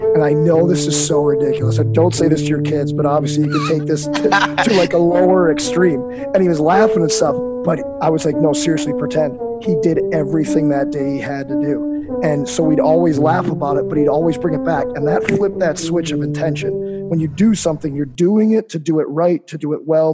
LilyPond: \new Staff \with { instrumentName = "tuba" } { \time 4/4 \tempo 4 = 112 a4 d4 a4 a,4 | d2.~ d8 d'8~ | d'8 cis'4 d'4 b4 cis'8~ | cis'8 a4 b4 cis'4 d'8~ |
d'8 b4 ais8 a8 g4 d'8~ | d'8 cis'4 d'4 b4 c'8~ | c'8 c8 f8 g8 a8 b8 c'8 b8 | a8 g8 fis8 e8 d4 g4 | }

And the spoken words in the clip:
And I know this is so ridiculous. So don't say this to your kids, but obviously you could take this to, to like a lower extreme. And he was laughing and stuff. But I was like, no, seriously, pretend. He did everything that day he had to do. And so we'd always laugh about it, but he'd always bring it back. And that flipped that switch of intention. When you do something, you're doing it to do it right, to do it well,